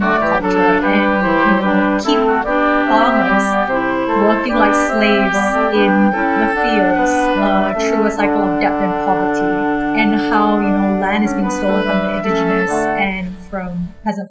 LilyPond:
<<
  \new Staff \with { instrumentName = "flute" } { \time 4/4 \tempo 4 = 147 d''4 a'4 b'4 c''4 | b'4 a'4 d''4 e''4 | d''4 c''2 d''4 | e''4 d''4 g''2 |
fis''2 e''2 | fis''1~ | fis''1~ | fis''4 e''2 fis''4 | }
  \new Staff \with { instrumentName = "oboe" } { \time 4/4 fis'8 g'8 a'4 g'2~ | g'4 e'8 fis'8 g'2~ | g'2 a'4 g'4~ | g'2. a'4~ |
a'4 b'2 a'4~ | a'1~ | a'1 | b'2 a'2 | }
  \new Staff \with { instrumentName = "clarinet" } { \time 4/4 a4 d'2 e'4 | d'4 c'4 d'4. c'8~ | c'8 b8 e'2 d'4 | c'4 b8 c'8 d'4 e'4 |
d'2. cis'4 | d'1~ | d'1~ | d'2 cis'4 a4 | }
  \new Staff \with { instrumentName = "bassoon" } { \time 4/4 d8 e8 fis4 g4 e8 fis8 | g4 a4 b4 c'4 | g4 c4 a4 b4 | c'4 g8 a8 b4 cis'4 |
d'4 b4 g4 a4 | d1~ | d2 d'4. cis'8 | b8 a8 g4 a4 d4 | }
>>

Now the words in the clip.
monoculture and, you know, keep farmers working like slaves in the fields uh, through a cycle of debt and poverty and how you know land is being stolen from the indigenous and from peasant